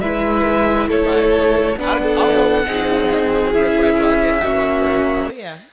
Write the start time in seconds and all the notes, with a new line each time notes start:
0.00 G#3 E4 B4 E5
0.87 A3 A4 C#5
1.76 B3 D4 B4 F#5
2.02 A4
2.65 C4 D#4 G#4
3.53 C#4 E4 E5
4.42 A#3 C#4 F#4